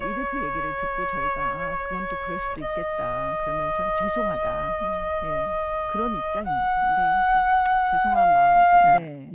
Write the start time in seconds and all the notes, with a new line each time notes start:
0.00 C#5
2.59 D#5
6.43 F#5
8.14 F5